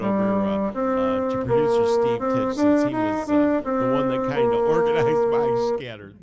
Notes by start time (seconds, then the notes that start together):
0.00 G3
0.73 C4
1.48 A#3
2.19 C4
2.55 D4
2.91 D#4
3.26 D4
3.64 C4
4.34 A#3